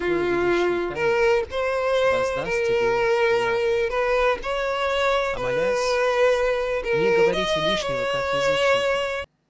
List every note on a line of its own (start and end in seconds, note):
0.00 0.94 F4
0.94 1.43 A#4
1.51 2.44 C5
2.44 3.89 A#4
3.89 4.38 B4
4.42 5.36 C#5
5.36 6.82 B4
6.83 7.32 A#4
7.33 7.81 D#5
7.81 9.24 C#5